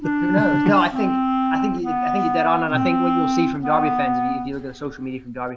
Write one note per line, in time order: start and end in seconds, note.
0.00 0.90 D4
0.90 1.80 C4
1.82 2.67 B3
2.67 3.57 C4
3.60 4.50 B3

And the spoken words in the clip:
Who knows? No, I think I think I think you're dead on, and I think what you'll see from Derby fans, if you if you look at the social media from Derby